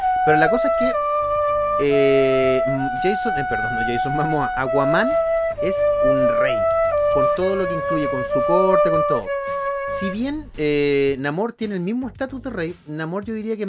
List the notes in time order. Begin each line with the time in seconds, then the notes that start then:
0.00 F#5
0.46 E5
0.92 D5
1.89 E5
2.77 F#5
4.62 E5
5.56 D5
6.47 E5
6.91 D5
7.40 C#5
8.29 D5
9.25 C#5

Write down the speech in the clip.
Pero la cosa es que eh, Jason, eh, perdón, no Jason Momoa, Aquaman es un rey, con todo lo que incluye, con su corte, con todo. Si bien eh, Namor tiene el mismo estatus de rey, Namor yo diría que es